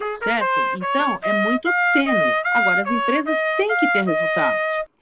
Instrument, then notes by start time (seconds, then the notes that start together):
trumpet
0.00 G#4
0.21 A#4
0.39 C5
0.81 C#5
1.22 D#5
1.65 F5
2.05 D#5
2.44 F5
2.84 C#5
3.25 D#5
3.68 F5
4.06 D#5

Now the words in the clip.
certo? Então, é muito tênue. Agora, as empresas têm que ter resultados.